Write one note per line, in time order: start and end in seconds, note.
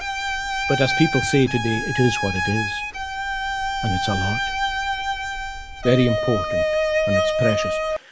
0.00 1.45 G5
1.47 2.91 G#5
2.93 5.83 G5
5.83 7.96 D#5